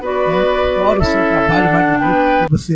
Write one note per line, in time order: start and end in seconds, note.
0.00 0.98 B3
0.00 0.99 F#4
0.00 0.99 B4
0.00 0.99 D5
0.99 1.49 C#4
0.99 1.49 E4
0.99 1.97 A4
0.99 1.48 E5
1.48 2.48 D4
1.48 2.00 D4
1.48 1.98 F#5
1.98 2.48 B3
1.98 2.48 B4
1.98 2.47 G5